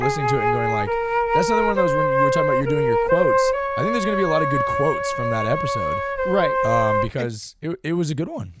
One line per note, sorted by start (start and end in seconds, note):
0.00 0.85 G#4
0.86 1.74 A#4
1.74 2.63 C5
2.65 3.08 A#4
3.08 3.52 C5
3.53 6.17 C#5
6.17 7.05 C5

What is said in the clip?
listening to it and going like, "That's another one of those when you were talking about you're doing your quotes." I think there's going to be a lot of good quotes from that episode, Right. um, because it, it was a good one.